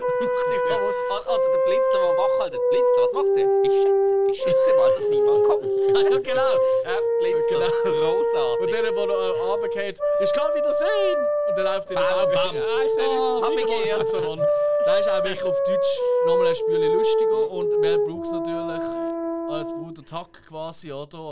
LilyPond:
\new Staff \with { instrumentName = "horn" } { \time 4/4 \tempo 4 = 96 b'2 c''2 | b'4 g'2 c''4 | gis'4 g'4 c''4 ais'4~ | ais'1 |
d''2. cis''4 | a'2. d''4~ | d''8 cis''4 b'4 a'4. | gis'4 e'2. | }